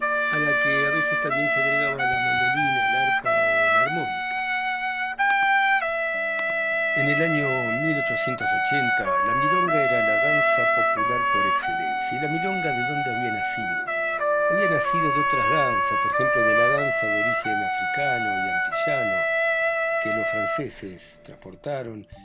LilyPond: \new Staff \with { instrumentName = "trumpet" } { \time 4/4 \tempo 4 = 93 d''2 e''4 fis''4 | g''4 e''4 fis''2 | g''4 e''2.~ | e''4 fis''4 cis''4 e''4~ |
e''4 cis''4 fis''2~ | fis''4. e''8 d''4 cis''4~ | cis''4 d''4 e''4 fis''4~ | fis''4 e''2. | }